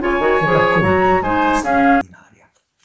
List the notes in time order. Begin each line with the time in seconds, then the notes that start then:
0.00 C#3 F4 C#5 G#5
0.19 D#3 F#4
0.44 F3 G#4
0.82 F#3 F#4 A#5
1.21 G#3 D#4 C5 G#5
1.63 C#4 G#4 F5